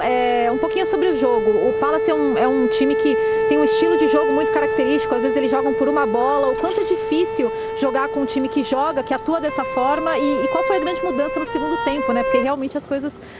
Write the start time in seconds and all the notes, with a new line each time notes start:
0.00 A4
9.46 C5
11.45 A#4
11.95 C5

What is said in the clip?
É, um pouquinho sobre o jogo. O Palace é um, é um time que tem um estilo de jogo muito característico. Às vezes eles jogam por uma bola. O quanto é difícil jogar com um time que joga, que atua dessa forma. E, e qual foi a grande mudança no segundo tempo, né? Porque realmente as coisas